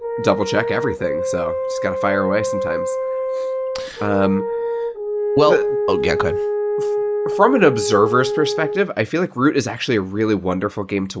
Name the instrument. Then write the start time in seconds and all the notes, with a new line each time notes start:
horn
0.00 A#4
0.99 C5
3.96 A#4
4.94 G#4